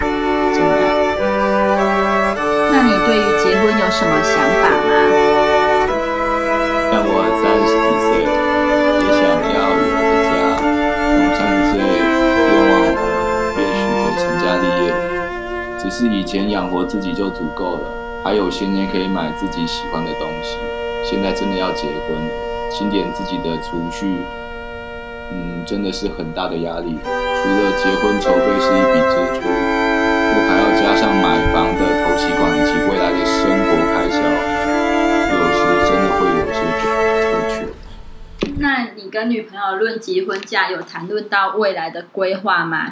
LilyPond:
<<
  \new Staff \with { instrumentName = "violin" } { \time 4/4 \tempo 4 = 51 d''4. e''8 fis''4 e''4 | d''4 e''4 cis''4 d''4 | e''4 f''4 g''4 a''4~ | a''4 f''2.~ |
f''1~ | f''2. g''4 | e''4 g''2 fis''4 | e''4 f''2 e''4 | }
  \new Staff \with { instrumentName = "flute" } { \time 4/4 a'4 b'8 cis''8 d''4 cis''4 | a'4 b'4 a'4. gis'8 | a'2 c''4. ais'8 | c''4 d''2.~ |
d''1~ | d''1 | c''4 a'2.~ | a'2 d''4 cis''4 | }
  \new Staff \with { instrumentName = "cello" } { \time 4/4 fis'4 g'4 a'4. g'8 | fis'4 e'2 d'4 | cis'4 d'4 e'4 f'4~ | f'2 ais'2~ |
ais'1~ | ais'2. g'4~ | g'4 e'2 d'4 | e'4 d'8 e'8 f'8 g'8 a'4 | }
  \new Staff \with { instrumentName = "bassoon" } { \time 4/4 d'4 g4 d4 a4 | d4 gis4 a4 b4 | a4 d'4 c'8 ais8 a8 g8 | f4 ais2.~ |
ais1~ | ais2. b4 | c'4 cis'2 d'4 | cis'4 d'4 d4 a4 | }
>>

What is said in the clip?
真爱。那你对于结婚有什么想法吗？像我三十几岁了，也想要有个家。从三十岁愿望了，便许着成家立业。只是以前养活自己就足够了，还有些年可以买自己喜欢的东西。现在真的要结婚了，清点自己的储蓄，嗯，真的是很大的压力。除了结婚筹备是一笔支出。若还要加上买房的投期款以及未来的生活开销，有时真的会有些会缺。那你跟女朋友论及婚嫁，有谈论到未来的规划吗？